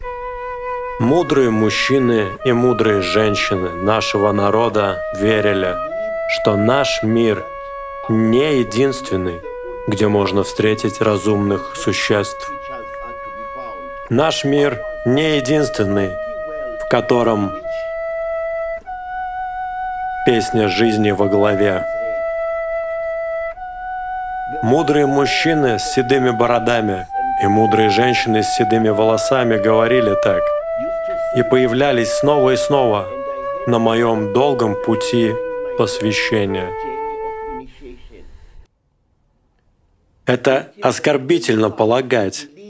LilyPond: \new Staff \with { instrumentName = "flute" } { \time 4/4 \tempo 4 = 51 b'4 cis''4 dis''4 cis''4 | dis''4 e''4 cis''2 | b'4 cis''2. | dis''2. e''4 |
fis''2 e''2 | fis''2. g''4 | fis''8 e''8 d''4 e''4 d''4 | cis''4 b'2 a'4 | }